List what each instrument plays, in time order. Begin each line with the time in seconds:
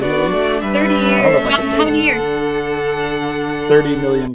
0.00 cello B3, viola D4, violin F#4 D5
0.31 cello A3
0.61 cello G3, violin B4 E5
1.23 cello A3, viola C#4, violin A4
1.82 cello D3, viola D4, violin F#5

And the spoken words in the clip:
in the league. Thirty years. How, how many years? 30 million